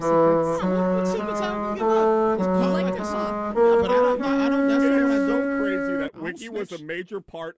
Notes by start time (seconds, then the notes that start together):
0.00 E3
0.61 F#3
1.17 G#3
1.78 A3
2.37 F#3
2.97 G#3
3.54 A#3
3.86 B3
4.18 C#4